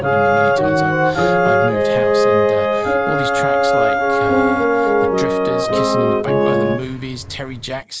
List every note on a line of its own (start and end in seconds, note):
0.00 0.57 C#3
0.00 0.57 G#4
0.00 0.85 C#5
0.00 0.59 F5
0.57 1.14 D#3
0.57 1.13 F#4
0.57 1.14 F#5
0.88 1.15 C5
1.14 1.44 F3
1.14 3.98 G#4
1.14 1.71 C#5
1.14 1.70 F5
1.44 1.71 F#3
1.71 2.84 G#3
1.71 2.84 C5
1.71 2.84 D#5
2.84 4.27 C#4
2.84 3.98 C#5
2.84 5.10 F5
3.98 5.68 C#4
3.98 4.55 G#4
4.29 4.57 C4
4.56 4.84 A#3
4.56 5.70 A#4
4.84 5.10 G#3
5.10 5.66 F#3
5.10 6.24 D#5
5.68 6.26 G#3
5.68 6.23 C4
5.68 5.96 G#4
5.96 6.24 F#4
6.23 6.82 C#3
6.23 6.80 G#3
6.23 6.83 F4
6.23 6.80 C#5